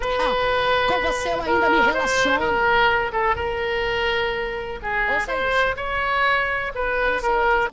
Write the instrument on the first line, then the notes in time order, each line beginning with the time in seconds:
oboe
0.00 B4
1.46 A#4
1.93 C5
2.39 A#4
3.12 A4
3.35 A#4
4.82 G#4
5.27 C5
5.76 C#5
6.74 B4
7.22 A#4